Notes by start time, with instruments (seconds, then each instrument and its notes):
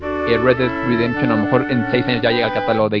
0.00 bassoon D4, clarinet F#4, oboe A4, flute D5
0.55 bassoon C#4, clarinet E4, flute E5
1.09 clarinet D4, bassoon D4, flute F#5
1.68 bassoon C#4
2.23 bassoon B3, oboe B4, flute G5